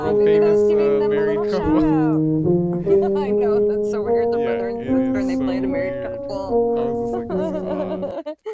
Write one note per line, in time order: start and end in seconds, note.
0.04 1.62 G#3
1.62 2.43 D#3
2.44 2.84 F3
2.85 3.25 G3
3.25 4.05 G#3
4.05 4.86 A#3
4.88 5.68 C4
5.68 6.49 C#4
6.49 7.30 A#3
7.30 8.11 F#3